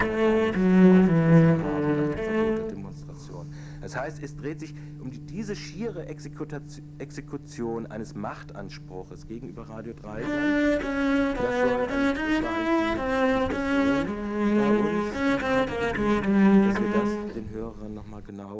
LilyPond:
\new Staff \with { instrumentName = "cello" } { \time 4/4 \tempo 4 = 111 a4 fis4 e4 d4 | a4 d2.~ | d1~ | d1~ |
d2. d'4 | cis'4 b4 cis'8 dis'8 e'4 | c'4 cis'4 gis2 | cis'8 c'8 ais8 gis8 g4 gis4 | }